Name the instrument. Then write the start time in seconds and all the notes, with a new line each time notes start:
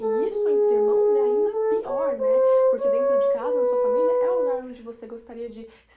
horn
0.00 A4
0.30 G#4
1.52 A4
1.86 C#5
2.18 C5
2.78 C#5
3.40 B4